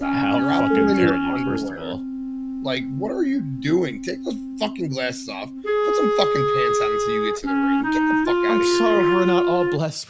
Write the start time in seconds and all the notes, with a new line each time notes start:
0.00 C#4
1.74 C4
5.64 G#4
7.43 C#4
7.82 D#4
8.25 F4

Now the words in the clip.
on. How you're out fucking there in dare your you, first of underwear. all. Like, what are you doing? Take those fucking glasses off. Put some fucking pants on until you get to the ring. Get the fuck out I'm of here. sorry we're not all blessed